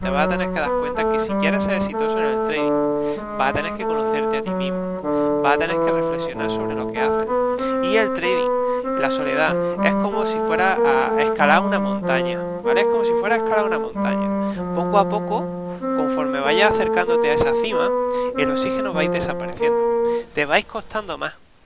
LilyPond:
\new Staff \with { instrumentName = "bassoon" } { \time 4/4 \tempo 4 = 95 fis4 b8 a8 g4 a4 | d4 gis4 a4 fis4 | d4 e4 a,4 a8 b8 | c'4 b4 c'4 f8 g8 |
a4 ais8 a8 g4 f4 | ais4 a4 g4 f4~ | f4 c'4 a4 ais4 | b4 c'4 f4 ais4 | }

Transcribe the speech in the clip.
te vas a tener que dar cuenta que si quieres ser exitoso en el trading, vas a tener que conocerte a ti mismo, vas a tener que reflexionar sobre lo que haces. Y el trading, la soledad, es como si fuera a escalar una montaña, ¿vale? Es como si fuera a escalar una montaña. Poco a poco conforme vayas acercándote a esa cima, el oxígeno va a ir desapareciendo. Te vais costando más,